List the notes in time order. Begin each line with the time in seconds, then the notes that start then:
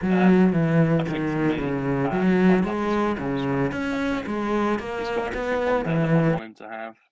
0.01 F#3
0.52 E3
1.08 D#3
1.58 C#3
2.11 F#3
2.63 G#3
3.18 C#3
3.71 C#4
4.26 G#3
4.79 A#3
5.34 B3
5.85 E3